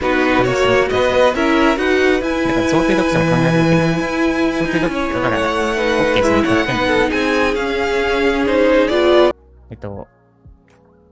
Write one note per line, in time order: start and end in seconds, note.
0.01 0.45 B3
0.01 0.45 D#4
0.01 0.90 F#4
0.01 0.43 B4
0.43 0.90 A#3
0.43 1.34 F#4
0.43 0.88 C#5
0.89 1.34 B3
0.89 1.35 B4
0.89 1.34 D#5
1.34 1.77 C#4
1.34 1.76 E4
1.34 1.79 A#4
1.34 1.77 E5
1.76 2.21 D#4
1.76 2.20 F#4
1.76 4.90 B4
1.76 2.22 F#5
2.21 3.10 E4
2.21 5.77 E4
2.21 5.33 G#5
3.11 3.99 E3
3.99 4.65 E4
4.65 4.87 D#4
4.87 5.10 C#4
4.87 5.76 C#5
5.12 5.32 B3
5.32 6.21 A3
5.32 6.21 F#5
5.76 6.21 D#4
5.76 6.43 B4
6.21 6.43 G#3
6.21 6.67 E4
6.21 6.44 E5
6.44 6.65 A3
6.44 6.66 C#5
6.44 7.10 F#5
6.65 7.10 B3
6.65 7.55 D#4
6.65 6.87 B4
6.87 7.09 A4
7.09 7.55 C4
7.09 9.31 G#4
7.09 7.55 G#5
7.55 8.88 C#4
7.55 8.46 C#4
7.55 8.44 F5
8.46 8.90 D#4
8.46 8.87 C5
8.87 9.31 B3
8.87 9.31 F4
8.87 9.31 D5